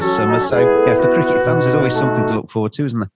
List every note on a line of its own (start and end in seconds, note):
0.00 0.48 F#3
0.00 0.24 C#4
0.00 0.48 F#4
0.00 0.48 A4
0.28 0.39 D#4
0.39 0.51 C#4
0.48 0.73 G#3
0.48 1.92 B3
0.48 1.43 E4
0.48 0.98 G#4
0.73 0.97 A3
0.98 1.44 B3
0.98 2.38 F#4
1.44 2.38 B2
1.44 2.38 D#4
1.92 2.38 A3